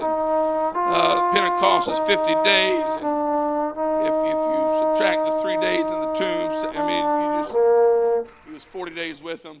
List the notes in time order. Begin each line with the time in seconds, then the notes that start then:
0.00 D#4
0.74 F4
1.88 D#4
3.00 D4
3.74 D#4
6.74 D4
7.50 A#3